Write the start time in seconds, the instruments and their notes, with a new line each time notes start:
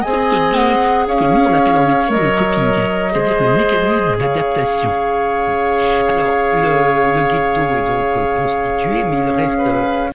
0.00 bassoon C4, clarinet G#4, oboe D#5, flute G#5
0.54 flute F#5
1.06 bassoon C#4, oboe C#5, flute F5
2.07 clarinet A#4, flute D#5
2.13 bassoon F#3
3.11 clarinet G#4, oboe C5
3.17 bassoon G#3
4.16 bassoon C#3, oboe C#5, flute F5
9.10 bassoon C#4
9.57 oboe B4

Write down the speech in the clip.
une sorte de ce que nous, on appelle en médecine le coping, c'est-à-dire le mécanisme d'adaptation. Alors, le, ghetto est donc euh, constitué, mais il reste euh,